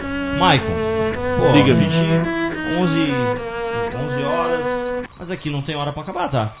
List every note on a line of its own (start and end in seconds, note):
0.00 0.56 C#4
0.58 1.14 A3
1.14 1.68 B3
1.68 2.24 E3
2.24 2.52 E4
2.54 2.82 D#4
2.82 3.08 C#4
3.08 3.36 B3
3.36 3.91 A#3
3.91 5.03 B3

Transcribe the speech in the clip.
Maicon, pô, a Diga-me. gente. 11, 11 horas. Mas aqui não tem hora pra acabar, tá?